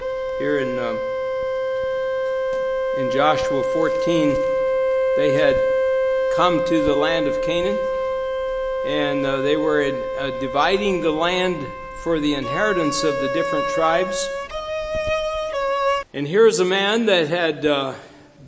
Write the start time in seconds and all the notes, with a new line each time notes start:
0.00 C5
12.42 C#5
14.50 D#5
15.52 C#5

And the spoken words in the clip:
here in um, in Joshua 14, they had come to the land of Canaan, and uh, they were in, uh, dividing the land for the inheritance of the different tribes. And here's a man that had uh,